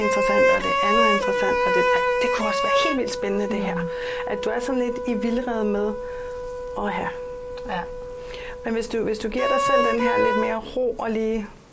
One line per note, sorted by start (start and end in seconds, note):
0.00 0.59 C5
0.61 1.20 C#5
1.20 2.39 B4
2.40 2.97 C#5
2.97 9.36 B4
9.37 9.97 C#5
9.98 10.57 B4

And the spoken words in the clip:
interessant, og det andet er interessant, og det, ej, det kunne også være helt vildt spændende det her. At du er sådan lidt i vildrede med, åh her. Ja. Men hvis du, hvis du giver dig selv den her lidt mere ro og lige